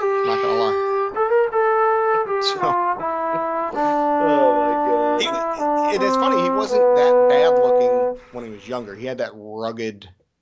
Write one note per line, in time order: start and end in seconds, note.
0.00 1.11 G4
1.15 1.29 A4
1.29 1.48 A#4
1.51 2.25 A4
2.26 2.59 G4
2.59 2.96 F4
2.99 3.73 E4
3.74 5.22 D4
5.24 5.58 E4
5.58 5.95 D4
5.97 6.67 C4
6.67 8.15 B3